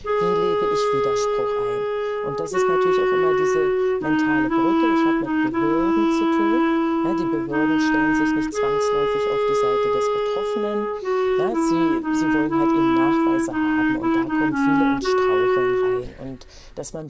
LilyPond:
\new Staff \with { instrumentName = "clarinet" } { \time 4/4 \tempo 4 = 120 gis'1~ | gis'4 fis'2. | dis'4 e'4. dis'8 e'4~ | e'2. dis'4~ |
dis'4 gis'2.~ | gis'2 fis'4 e'4 | dis'4 e'2 dis'4 | e'8 dis'8 cis'4 fis'2 | }